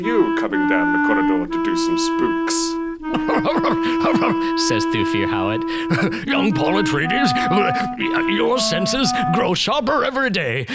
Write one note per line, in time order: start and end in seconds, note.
0.00 0.48 E4
0.48 1.47 D4
1.47 2.97 E4
2.99 3.47 D#4
3.47 6.22 E4
6.23 6.47 C#4
6.47 6.97 D#4
7.01 7.98 B3
7.98 8.48 E4
8.52 8.98 A3
8.98 9.48 B3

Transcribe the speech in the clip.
you coming down the corridor to do some spooks. says Thufir Hawat. Young Paul Atreides, your senses grow sharper every day.